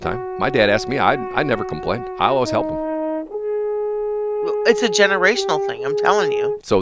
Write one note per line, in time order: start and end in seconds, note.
0.01 2.43 F#4
2.43 3.25 D#4
3.30 5.33 G#4
5.33 5.75 G4
5.75 6.57 G#4